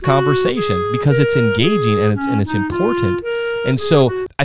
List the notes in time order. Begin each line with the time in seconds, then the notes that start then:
0.01 F#4
0.53 G#4
1.07 A#4
1.61 G#4
2.14 C#4
2.45 D#4
2.70 F4
3.21 A#4
3.77 G#4
4.05 F#4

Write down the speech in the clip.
conversation because it's engaging and it's and it's important. And so I